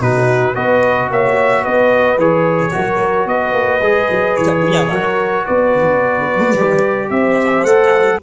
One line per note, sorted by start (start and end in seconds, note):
0.00 0.55 B2
0.00 0.55 D#4
0.00 0.55 F#4
0.00 0.55 B4
0.55 1.10 B3
0.55 2.18 F#4
0.55 1.09 B4
0.55 1.09 D#5
1.10 1.65 A#3
1.10 1.61 C#5
1.10 1.64 E5
1.61 2.17 B3
1.61 2.70 B4
1.61 2.18 D#5
2.17 2.72 E3
2.17 2.71 G#4
2.17 3.27 C#5
2.71 3.25 F#3
2.71 3.81 F#4
2.71 3.29 A#4
3.25 3.53 B3
3.25 4.90 B4
3.25 4.36 D#5
3.53 3.80 A#3
3.81 4.08 G#3
3.81 4.92 G#4
4.10 4.37 F#3
4.36 4.90 E3
4.36 5.45 C#5
4.90 5.45 F#3
4.90 6.56 F#4
4.90 5.44 A#4
5.44 6.56 B3
5.44 7.08 B4
5.44 7.09 D5
6.56 7.10 G3
6.56 7.65 G4
7.09 7.63 C4
7.09 8.18 C5
7.09 7.64 E5
7.63 8.18 A3
7.63 8.19 A4
7.63 8.18 F#5